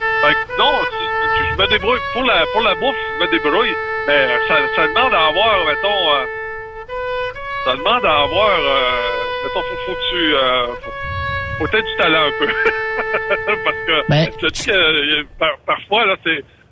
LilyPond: \new Staff \with { instrumentName = "oboe" } { \time 4/4 \tempo 4 = 133 a'4 b'4 a'4. b'8 | cis''4 b'4 a'2~ | a'1~ | a'2.~ a'16 b'8.~ |
b'16 cis''4 b'2~ b'8.~ | b'1 | cis''2 a'2~ | a'1 | }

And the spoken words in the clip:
Fait que, non, je me débrouille. Pour la, pour la bouffe, je me débrouille. Mais euh, ça, ça demande à avoir, mettons, ça demande à avoir, mettons, faut, faut que tu, faut, faut peut-être du talent un peu. Parce que, Ben- je te dis que euh, par- parfois, là, c'est.